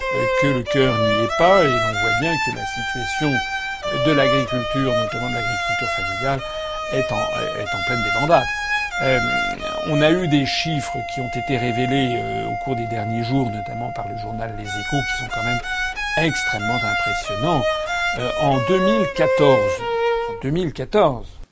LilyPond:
\new Staff \with { instrumentName = "violin" } { \time 4/4 \tempo 4 = 94 c''4 d''4 e''4 f''8 a''8 | g''2 d''4 dis''4 | f''2 dis''2 | f''4 gis''4 f''4 dis''4 |
f''1~ | f''2. fis''4 | f''8 fis''8 gis''8 fis''8 f''4 dis''4 | f''8 dis''8 cis''4 c''4 ais'4 | }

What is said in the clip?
que le cœur n'y est pas et l'on voit bien que la situation de l'agriculture, notamment de l'agriculture familiale, est en pleine débandade. Euh, on a eu des chiffres qui ont été révélés euh, au cours des derniers jours, notamment par le journal Les Échos, qui sont quand même extrêmement impressionnants. Euh, en 2014, en 2014,